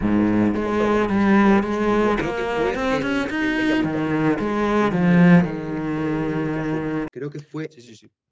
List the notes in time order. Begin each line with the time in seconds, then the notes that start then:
0.01 G#2
0.55 G#3
1.09 G3
1.63 G#3
2.20 A#3
2.74 C4
3.01 C#4
3.29 D#4
3.84 D#3
4.39 G#3
4.92 F3
5.44 D#3